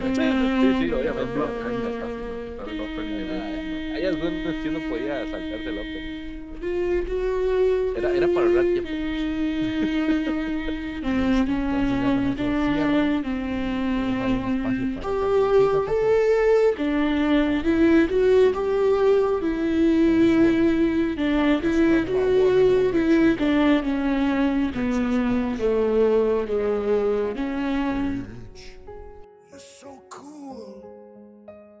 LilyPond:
\new Staff \with { instrumentName = "viola" } { \time 4/4 \tempo 4 = 68 c'4 ais2 dis'4~ | dis'2.~ dis'8 f'8 | fis'4 f'4 dis'2~ | dis'8 c'8 cis'4 d'4 c'4~ |
c'4 g'4 a'4 d'4 | e'8 fis'8 g'4 e'2 | d'8 e'8 fis'4 e'8 d'8 cis'4 | b4 a4 gis4 cis'4 | }